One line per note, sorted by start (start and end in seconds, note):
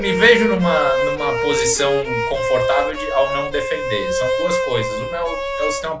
0.00 0.58 A#4
0.60 1.17 C5
1.17 1.75 A#4
1.77 2.04 G#4
2.04 2.33 A#4
2.34 2.92 C5
2.94 3.51 C#5
3.51 5.24 C5
5.24 5.83 C#5